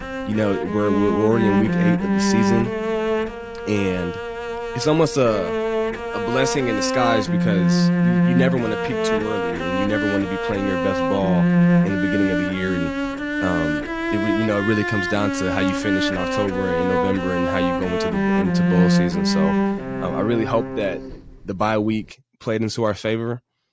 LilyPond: \new Staff \with { instrumentName = "cello" } { \time 4/4 \tempo 4 = 91 c'8 ais8 gis4 g8 f8 g4 | a4 ais2. | a4 ais4 c'4 f4~ | f4 ais8 a8 ais8 c'8 d'8 ais8 |
c'4 f4 d'4 cis'4 | d'4 e'4 f'4 cis'4 | d'8 c'8 b4 c'4 a8 g8 | f4 g4 c2 | }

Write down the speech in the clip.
you know, we're we're already in week eight of the season and it's almost a a blessing in disguise because you, you never want to peak too early, and you never want to be playing your best ball in the beginning of the year, and um, it you know it really comes down to how you finish in October and in November, and how you go into the into bowl season. So um, I really hope that the bye week played into our favor,